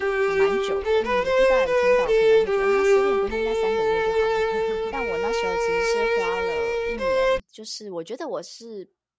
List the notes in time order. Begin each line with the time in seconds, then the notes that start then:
0.00 G4
0.84 A4
1.04 B4
1.24 C5
1.66 B4
2.06 A4
2.46 G4
3.30 A4
4.92 A#4
6.98 C5